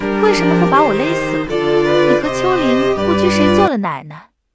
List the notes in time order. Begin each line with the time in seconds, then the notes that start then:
0.00 G3 D4 G4 A#4
0.36 F3
0.72 D#3 D#4 C5
1.48 D3 F4 A4 D5
1.84 B4
2.20 C3 G4 C5 D#5
2.96 G2 B4 D5
3.35 F4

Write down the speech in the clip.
为什么不把我勒死了？你和秋玲不拘谁做了奶奶？”